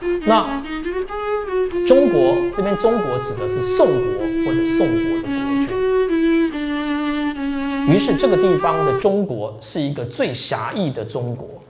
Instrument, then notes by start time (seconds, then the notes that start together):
viola
0.02 F4
0.21 D#4
0.42 C#4
0.64 D#4
0.84 F4
0.92 F#4
1.08 G#4
1.47 F#4
1.71 F4
2.52 G#4
3.37 F#4
4.19 E4
5.24 C#4
5.69 F#4
6.08 E4
6.52 D4
7.35 C#4
8.19 F#4
8.59 G4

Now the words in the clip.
那。中国这边，中国指的是宋国或者宋国的国君。于是，这个地方的中国是一个最狭义的中国，